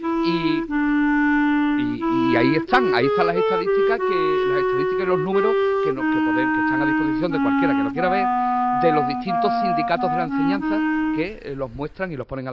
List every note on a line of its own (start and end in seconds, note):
0.00 0.66 E4
0.67 1.98 D4
1.98 2.63 E4
2.68 2.98 F#4
2.98 3.31 G#4
3.32 3.64 A4
3.64 3.96 G4
3.96 5.28 F#4
5.30 5.95 G4
5.95 7.26 D#4
7.26 7.92 C#4
7.94 9.24 B3
9.24 9.90 A#3
9.94 10.26 B3
10.26 10.57 C#4
10.57 11.23 D#4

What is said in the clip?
Y y, ahí están, ahí están las estadísticas que las estadísticas y los números que, que, que están a disposición de cualquiera que lo quiera ver de los distintos sindicatos de la enseñanza que eh, los muestran y los ponen a